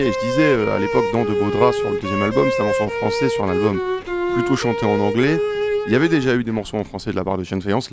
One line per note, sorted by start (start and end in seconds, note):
0.00 0.57 C5
0.58 1.15 A#4
1.16 2.02 G#4
2.02 2.30 C#5
2.31 2.86 C5
2.86 3.43 A#4
3.46 3.73 G#4
3.73 4.01 F#4
4.06 4.60 F4
4.60 5.17 A#4
5.17 6.31 G#4